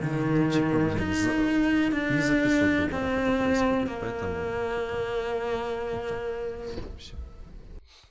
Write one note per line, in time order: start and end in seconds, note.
0.00 0.97 D#3
0.98 1.91 D#4
1.91 2.88 D4
2.91 3.86 C4
3.86 6.77 A#3